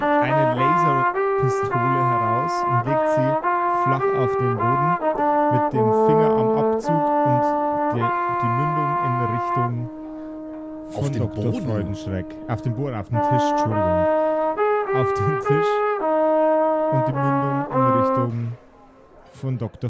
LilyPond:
\new Staff \with { instrumentName = "trombone" } { \time 4/4 \tempo 4 = 105 d'8 dis'8 f'4 g'4 f'4~ | f'4 dis'4 f'4 g'4 | f'8. dis'16 d'4 a2 | d'2 f'2~ |
f'4 dis'2.~ | dis'2. d'4 | dis'4. gis'8 g'4 gis'4 | dis'2 cis'4 c'4 | }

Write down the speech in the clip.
eine Laserpistole heraus und legt sie flach auf den Boden mit dem Finger am Abzug und die, die Mündung in Richtung von Auf den Dr. Boden? Freudenschreck. Auf den Boden, auf den Tisch, Entschuldigung. Auf den Tisch und die Mündung in Richtung von Dr.